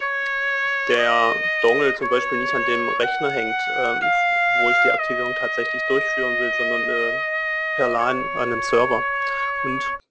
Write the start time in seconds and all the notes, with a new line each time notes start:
0.00 C#5
0.98 D#5
2.00 C#5
3.01 F#5
4.01 F5
4.98 D#5
7.98 C#5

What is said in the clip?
der Dongle zum Beispiel nicht an dem Rechner hängt, ähm, wo ich die Aktivierung tatsächlich durchführen will, sondern per LAN an einem Server. Und